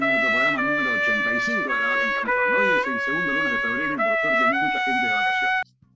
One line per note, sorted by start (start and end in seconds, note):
0.01 0.57 E5
0.57 1.67 D5
1.67 2.24 C#5
2.26 2.83 B4
2.83 3.96 C#5
3.98 4.53 E5
4.53 5.63 F#5